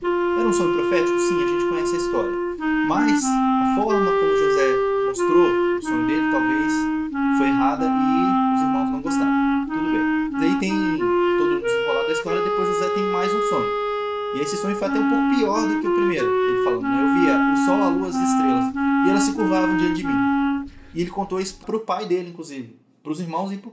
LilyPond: \new Staff \with { instrumentName = "clarinet" } { \time 4/4 \tempo 4 = 93 f'1 | dis'8 d'8 c'4 g'2 | f'4 dis'2 cis'4 | c'2 cis'4 dis'4 |
cis'8 dis'8 f'4 ais'4 gis'4~ | gis'2. cis'4 | dis'8 f'8 fis'4 cis'2 | c'4 cis'4 dis'4 cis'4 | }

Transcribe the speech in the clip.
Era um sonho profético? Sim, a gente conhece a história. Mas a forma como José mostrou o sonho dele talvez foi errada e os irmãos não gostaram. Tudo bem. Mas aí tem todo o desenrolar da história, depois José tem mais um sonho. E esse sonho foi até um pouco pior do que o primeiro. Ele falando, né? Eu via o sol, a lua, as estrelas, e elas se curvavam diante de mim. E ele contou isso para o pai dele, inclusive, para os irmãos e para o